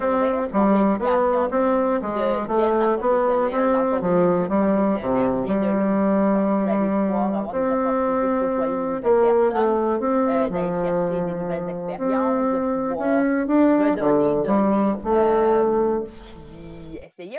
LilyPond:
\new Staff \with { instrumentName = "bassoon" } { \time 4/4 \tempo 4 = 120 c'4 g4 b4 c'4 | gis4 a4 b4 c'4 | f4 g4 c4 g4~ | g2. c'4~ |
c'2 ais4 a4 | c'4 f2. | c'2 cis'4 d'4 | d4 g4 a2 | }